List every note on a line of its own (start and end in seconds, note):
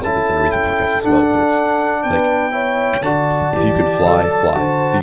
0.00 1.02 C#4
0.00 1.02 E4
0.00 2.00 A4
0.00 0.51 A5
0.51 1.01 G5
1.02 2.51 D4
1.02 2.03 D4
1.02 2.03 F#5
2.02 3.01 B3
2.02 2.52 B4
2.02 3.02 G5
2.51 3.01 E4
2.51 3.02 C#5
3.01 3.51 D3
3.01 3.54 F#4
3.01 4.52 D5
3.01 5.01 A5
3.54 4.04 E3
3.54 4.04 G4
4.05 4.54 F#3
4.05 4.54 A4
4.54 5.01 D3
4.54 5.01 F#4
4.54 5.01 C5